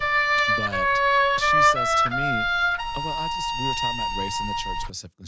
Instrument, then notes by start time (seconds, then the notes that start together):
oboe
0.00 D5
0.71 C#5
1.40 D5
1.74 E5
2.10 F5
2.78 A#5